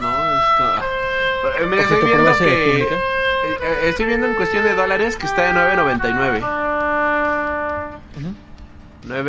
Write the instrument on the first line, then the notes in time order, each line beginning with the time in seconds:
oboe
0.00 E5
0.80 C5
1.61 D5
2.79 C5
3.59 B4
3.99 A4
5.20 G4
5.98 F#4
6.40 D4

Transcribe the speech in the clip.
¿no? Es como... Pero, mira, estoy viendo que... Eh, eh, estoy viendo en cuestión de dólares que está de 9.99. Ujú. 9.99.